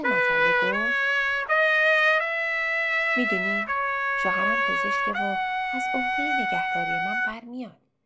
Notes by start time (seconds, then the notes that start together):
0.03 B4
0.72 C#5
1.48 D#5
2.20 E5
3.67 C#5
5.14 F#5